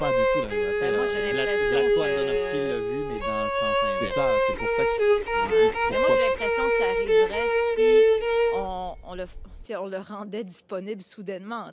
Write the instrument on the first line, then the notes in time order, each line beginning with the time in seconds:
violin
0.00 C5
0.49 G#4
3.20 C#5
4.10 C5
4.58 A#4
4.98 G#4
5.26 A#4
5.50 A4
5.73 A#4
5.91 C5
6.38 A#4
7.06 A4
7.32 A#4
7.76 A4
8.20 A#4